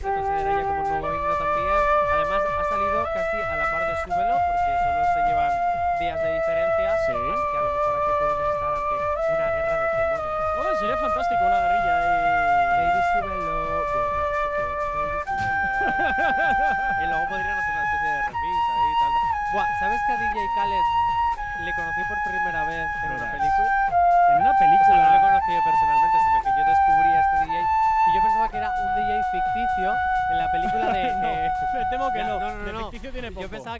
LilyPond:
\new Staff \with { instrumentName = "flute" } { \time 4/4 \tempo 4 = 59 g'4 d''2 e''4 | f''2 e''4 d''4~ | d''4 e''4 dis''4 f''4~ | f''4 d''2 g''4~ |
g''4 gis''4 ais''4 gis''4 | ais''4 gis''2 g''8 f''8 | g''4 a''4 g''4 a''4 | fis''1 | }